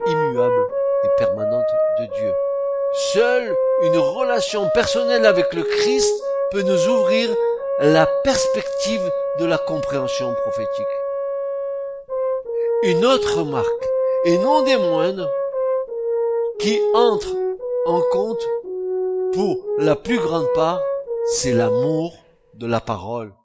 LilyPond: \new Staff \with { instrumentName = "horn" } { \time 4/4 \tempo 4 = 87 ais'8 b'8 cis''4 dis''4 cis''4~ | cis''4 c''4 cis''8 dis''8 cis''4 | gis'4 cis''8 c''4 ais'8 cis''4 | c''8 cis''2.~ cis''8~ |
cis''4. c''8 ais'4 gis'8 ais'8 | c''2 cis''8 c''8 ais'4 | gis'4 fis'8 b'4 ais'8 fis'4~ | fis'8 gis'8 ais'8 b'8 cis''8 ais'8 b'4 | }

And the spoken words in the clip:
immuable et permanente de Dieu. Seule une relation personnelle avec le Christ peut nous ouvrir la perspective de la compréhension prophétique. Une autre remarque, et non des moindres, qui entre en compte pour la plus grande part, c'est l'amour de la parole